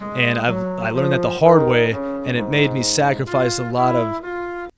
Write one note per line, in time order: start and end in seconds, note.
0.00 0.45 G#3
0.47 0.93 F#3
0.93 1.40 F3
1.43 1.90 D#3
1.90 2.34 C#3
2.34 3.26 G#2
3.26 3.72 F4
3.77 4.22 E4
4.22 4.69 F4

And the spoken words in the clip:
And i've i learned that the hard way and it made me sacrifice a lot of